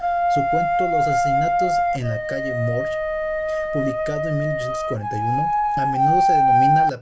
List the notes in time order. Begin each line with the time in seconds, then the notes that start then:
0.00 F5
2.01 D#5
4.96 G#5
5.94 G5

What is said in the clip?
Su cuento Los asesinatos en la calle Morge, publicado en 1841, a menudo se denomina la